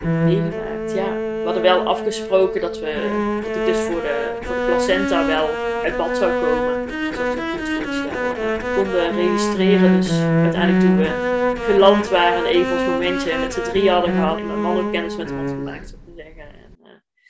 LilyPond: \new Staff \with { instrumentName = "cello" } { \time 4/4 \tempo 4 = 122 e4 a2.~ | a2 gis4 a4 | ais4 b4 cis'4 ais4 | b2 dis'8 b8 e'8 dis'8 |
cis'8 b8 a8 b8 ais8 gis4 fis8~ | fis8 e4 fis4 b4 ais8 | gis8 ais4 c'4 cis'8 c'8 ais8 | gis8 fis8 gis2 cis4 | }